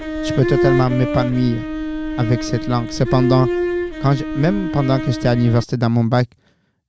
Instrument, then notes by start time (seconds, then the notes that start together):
viola
0.00 D#4
0.41 F4
0.88 D4
1.32 D#4
3.05 F4
3.91 D#4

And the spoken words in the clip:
je peux totalement m'épanouir avec cette langue. Cependant, quand je- même pendant que j'étais à l'université dans mon bac,